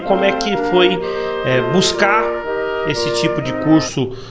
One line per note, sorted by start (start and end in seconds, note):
0.00 0.51 A3
0.00 0.51 C4
0.00 0.48 C5
0.00 0.97 F5
0.50 1.46 A#3
0.50 0.98 D4
0.50 0.98 A#4
0.98 1.47 G4
0.98 1.92 C5
0.98 1.94 D#5
1.46 1.94 A3
1.46 2.44 F4
1.92 2.42 A#3
1.92 3.61 A#4
1.92 2.43 D5
2.42 2.91 D#3
2.42 2.92 G4
2.42 2.92 D#5
2.92 3.42 A#3
2.92 3.40 F4
2.92 3.40 D5
3.40 3.89 C4
3.40 3.88 D#4
3.40 3.88 D#5
3.63 3.87 A4